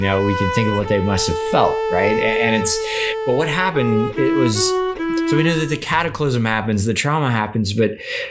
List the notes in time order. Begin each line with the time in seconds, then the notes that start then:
0.00 B4
0.84 A4
3.71 G#4
4.16 E4
4.54 F#4
4.98 E4